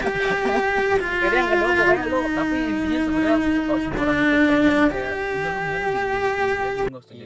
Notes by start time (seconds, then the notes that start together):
0.00 G4
0.99 F4
1.94 D#4
3.97 D4
4.90 G4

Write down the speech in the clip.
Jadi yang kedua pokoknya lu tapi intinya sebenarnya oh, semua orang itu pengen kayak udah lu mendingan lu jadi diri lu sendiri aja lu nggak usah Iya.